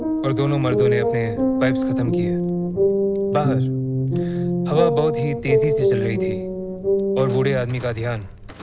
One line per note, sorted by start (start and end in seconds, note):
0.00 0.68 D#4
0.70 1.02 G#3
1.02 1.36 A#3
1.36 2.04 C4
2.05 2.73 F3
2.75 3.43 G3
3.43 4.11 C3
4.11 4.74 F3
4.74 5.42 A#3
5.47 5.79 A3
5.79 6.13 G3
6.15 6.83 F#3
6.83 7.51 G3